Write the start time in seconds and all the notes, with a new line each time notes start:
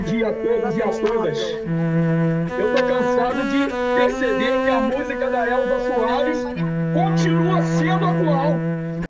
0.01 A3
1.66 E3
2.48 B3
3.31 C#4
3.70 B3
4.10 C4
4.92 B3
6.55 E3